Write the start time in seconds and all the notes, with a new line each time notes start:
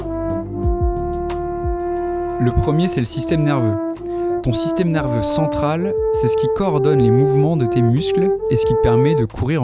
0.00 E4
0.45 F4
3.10 E4
3.99 F4
4.43 E4
4.85 D4
5.78 A4
6.61 G4
7.50 F4
7.95 G4
8.39 A4